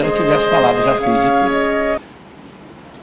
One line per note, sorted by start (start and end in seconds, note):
0.00 0.99 G#3
0.00 1.97 G#4
0.00 1.01 C5
0.00 0.98 D#5
0.99 1.97 C#4
0.99 1.98 C#5
0.99 1.49 F5
1.50 1.98 D#5